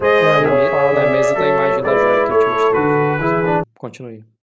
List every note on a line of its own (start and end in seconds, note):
0.00 0.45 G#3
0.00 1.35 G#4
0.00 0.46 C5
0.00 0.44 D#5
0.44 1.35 C#4
0.44 0.93 C#5
0.44 1.82 E5
0.93 1.38 D5
1.35 1.81 F#3
1.35 1.80 A4
1.35 1.83 C#5
1.82 2.29 G#3
1.82 2.73 E4
1.82 2.29 B4
1.82 2.28 D5
2.29 2.74 A3
2.29 3.19 A4
2.29 2.73 C#5
2.73 3.19 D3
2.73 3.19 F#4
2.73 3.64 B4
3.19 3.64 E3
3.19 3.44 E4
3.19 3.64 G#4
3.45 3.64 D4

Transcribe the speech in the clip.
Aí na, me falo... na mesa tá a imagem da joia que ele te mostrou hoje. É só para continue.